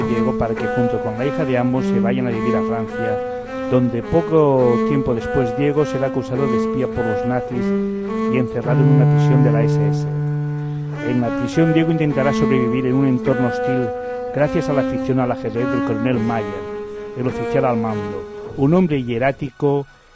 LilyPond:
\new Staff \with { instrumentName = "double bass" } { \time 4/4 \tempo 4 = 104 a4 b4 c'4 g4 | a4 b4 c'4 gis4 | a4 b4 c'4 a4 | b4 g4 a4 d4~ |
d2. d'8 cis'8 | b4 a2 b4~ | b4 c'2 cis'4 | gis2 ais4 gis4 | }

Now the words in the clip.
a Diego para que junto con la hija de ambos se vayan a vivir a Francia, donde poco tiempo después Diego será acusado de espía por los nazis y encerrado en una prisión de la SS. En la prisión Diego intentará sobrevivir en un entorno hostil gracias a la afición al ajedrez del coronel Mayer, el oficial al mando, un hombre hierático,